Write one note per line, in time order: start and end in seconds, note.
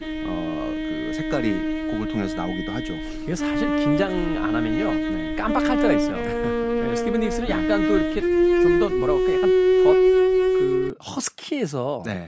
0.00 3.38 D#4
3.38 4.06 D4
4.07 5.44 D#4
5.47 6.14 D4
6.14 7.48 A#3
7.48 8.16 D#4
8.21 8.88 F4
8.88 10.90 F#4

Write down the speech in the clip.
어그 색깔이 곡을 통해서 나오기도 하죠. 이게 사실 긴장 안 하면요. 네. 깜빡할 때가 있어요. 네, 스티븐 닉스는 네. 약간 또 이렇게 좀 더 뭐라고 할까 약간 더 그 허스키해서 네.